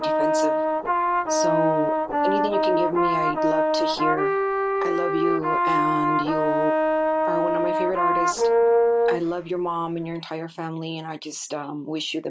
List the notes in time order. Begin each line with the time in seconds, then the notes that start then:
0.00 D#4
0.86 F4
1.25 D#4
2.11 D4
2.51 D#4
2.95 F4
3.35 D#4
3.98 F4
4.17 G4
5.42 F4
6.27 D#4
7.94 F4
8.36 A#3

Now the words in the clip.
defensive. So anything you can give me, I'd love to hear. I love you, and you are one of my favorite artists. I love your mom and your entire family, and I just um, wish you the